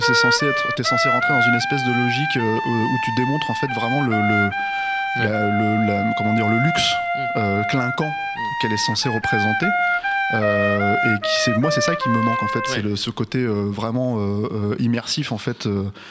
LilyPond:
\new Staff \with { instrumentName = "trumpet" } { \time 4/4 \tempo 4 = 150 ais'4 d''4 e''4 f''4 | g''2 a''2~ | a''4~ a''16 g''4 f''4 g''8.~ | g''4~ g''16 f''2~ f''8.~ |
f''1 | g''4 ais''4. gis''8 g''4 | f''4 g''4 dis''4 f''4 | dis''4 d''4 c''2 | }